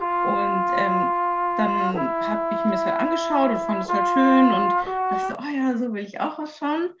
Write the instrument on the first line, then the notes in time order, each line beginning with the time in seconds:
trombone
0.00 F4
1.96 E4
3.88 F4
4.85 F#4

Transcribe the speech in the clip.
Und ähm, dann habe ich mir das halt angeschaut und fand es halt schön und dachte so, oh ja, so will ich auch ausschauen.